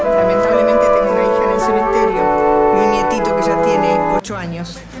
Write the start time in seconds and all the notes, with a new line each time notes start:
0.00 G#3 E4 B4 E5
0.52 D5
1.04 A3 C#5
1.59 F#4 A4
1.85 G4
2.12 D3 F#4 B4
3.16 E3 E4 G#4
3.72 D4